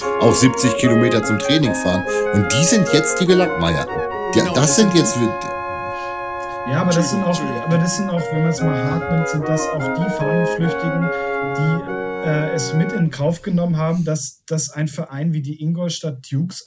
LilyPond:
<<
  \new Staff \with { instrumentName = "trumpet" } { \time 4/4 \tempo 4 = 147 cis''2 dis''4 f''8 g''8 | gis''4. fis''8 f''8 dis''8 f''4 | fis''4 gis''8 ais''16 gis''16 ais''4 gis''4~ | gis''1~ |
gis''1 | f''4 fis''4 f''4 dis''4 | f''8 fis''8 gis''4 fis''4 f''4~ | f''4 fis''2. | }
  \new Staff \with { instrumentName = "horn" } { \time 4/4 gis'4 ais'8 cis''4 c''8 cis''4 | dis''4 c''4 cis''4. c''8 | ais'4 cis''2.~ | cis''1~ |
cis''1~ | cis''4 dis''4 cis''8 b'8 ais'4 | gis'8 ais'8 c''4 cis''4 gis'4~ | gis'4 ais'2. | }
  \new Staff \with { instrumentName = "trombone" } { \time 4/4 f'2 gis'2 | dis'4 gis'2. | fis'8 f'4 fis'4. f'16 fis'16 f'8~ | f'1~ |
f'1 | ais'4 gis'2 fis'8 f'8 | dis'2 cis'2~ | cis'1 | }
  \new Staff \with { instrumentName = "tuba" } { \time 4/4 cis'8 c'8 ais4 gis4 cis'4 | c'4 gis4 cis'4 ais4 | dis'8 cis'8 b8 ais8 gis8 fis8. cis'8.~ | cis'1~ |
cis'1~ | cis'4 c'4 cis'4 dis'8 cis'8 | c'8 ais8 gis4 ais8 c'8 cis'4 | cis4 fis2. | }
>>